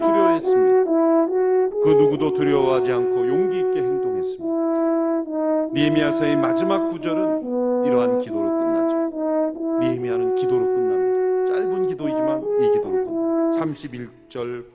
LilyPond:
\new Staff \with { instrumentName = "horn" } { \time 4/4 \tempo 4 = 140 e'4 fis'4 e'4 fis'4 | gis'4 fis'2.~ | fis'2~ fis'16 e'4.~ e'16~ | e'16 dis'4 e'2~ e'8.~ |
e'16 dis'4 b2 e'8.~ | e'4~ e'16 dis'4 e'4 fis'8.~ | fis'1 | dis'4 gis'4 fis'8 e'4. | }